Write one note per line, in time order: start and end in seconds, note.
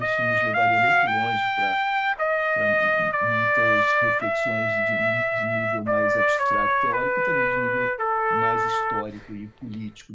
0.00 0.54 D#5
0.54 1.07 F5
1.07 2.15 G5
2.18 3.12 D#5
3.12 4.20 D5
4.20 5.83 E5
5.86 6.38 D5
6.38 6.92 C#5
6.92 7.98 B4
7.98 9.06 A4